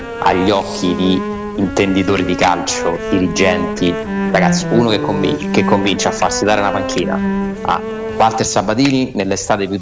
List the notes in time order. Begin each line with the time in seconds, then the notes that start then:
0.00 A#3
0.51 G#3
1.64 C#4
2.68 B3
2.96 A3
3.23 G#3
3.79 A3
4.06 G3
4.33 F3
4.60 E3
4.86 D3
5.40 G3
5.94 A3
6.21 B3
6.46 C4
7.01 G3
7.54 A3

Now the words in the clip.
agli occhi di intenditori di calcio, dirigenti ragazzi, uno che convince, che convince a farsi dare una panchina a Walter Sabatini nell'estate più